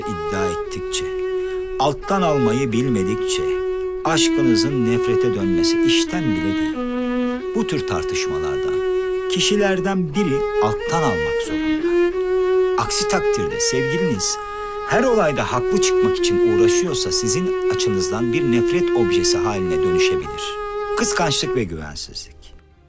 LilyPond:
\new Staff \with { instrumentName = "viola" } { \time 4/4 \tempo 4 = 89 gis'4 fis'2 gis'4 | fis'2 e'4 fis'4 | e'4 dis'4 b4 fis'4~ | fis'2. gis'4 |
ais'4 dis'8 f'8 fis'4 gis'4 | ais'4 gis'2 fis'4 | f'4 fis'2 f'4~ | f'4 fis'4 gis'4.~ gis'16 fis'16 | }